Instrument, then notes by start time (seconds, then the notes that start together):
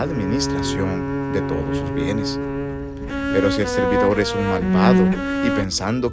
cello
0.00 C#3
3.09 C#4
3.62 B3
4.11 A#3
4.61 F#3
5.15 C#4